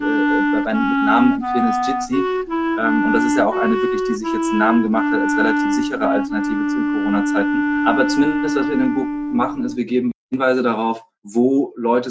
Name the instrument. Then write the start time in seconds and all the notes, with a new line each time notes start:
clarinet
0.00 D4
0.70 C#4
1.39 B3
2.09 F#4
2.46 E4
2.80 D4
3.48 F#4
4.21 E4
4.90 D4
5.94 C#4
6.27 D4